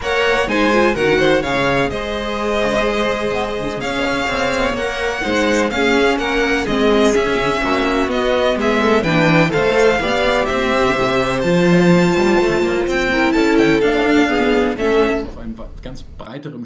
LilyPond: <<
  \new Staff \with { instrumentName = "violin" } { \time 4/4 \tempo 4 = 126 fis''4 gis''4 fis''4 f''4 | dis''1 | f''2 fis''2 | f''4 fis''4 dis''4 e''4~ |
e''4 dis''4 e''4 g''4 | f''2 e''2 | a''2. g''4 | a''8 g''8 f''2 e''4 | }
  \new Staff \with { instrumentName = "violin" } { \time 4/4 cis''4 c''4 ais'8 c''8 cis''4 | c''1 | cis''2. c''4 | gis'4 ais'4 gis'2 |
fis'2 gis'8 a'8 b'4 | c''4 d''4 c''2~ | c''2.~ c''8 ais'8 | a'2 gis'4 a'4 | }
  \new Staff \with { instrumentName = "viola" } { \time 4/4 ais'4 dis'8 f'8 fis'4 gis'4~ | gis'1~ | gis'2 ais'4 dis'4 | cis'2 c'4 cis'4~ |
cis'4 b2 d'4 | a'4 g'2. | f'2.~ f'8 e'8~ | e'4 d'4 b4 cis'4 | }
  \new Staff \with { instrumentName = "cello" } { \time 4/4 ais4 gis4 dis4 cis4 | gis1 | cis'4 c'4 ais4 gis4 | cis'4 ais4 gis4 cis'4 |
ais4 b4 gis4 e4 | a4 b4 c'4 c4 | f4. g8 a8 ais8 c'4 | cis'4 d'2 a4 | }
>>